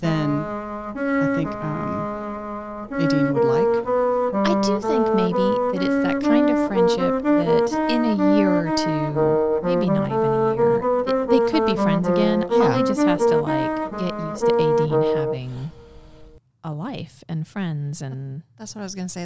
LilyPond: \new Staff \with { instrumentName = "bassoon" } { \time 4/4 \tempo 4 = 125 gis2 cis'4 gis4~ | gis2 cis'4 ais4 | b4 g4 a4 b4 | cis'4 d'4 ais8 c'8 d'8 ais8 |
dis'4 d'4 dis'4 dis4 | f8 g8 a4 ais8 b8 c'8 ais8 | a8 g8 f4 ais8 c'8 d'8 ais8 | dis'4 gis4 ais4 dis4 | }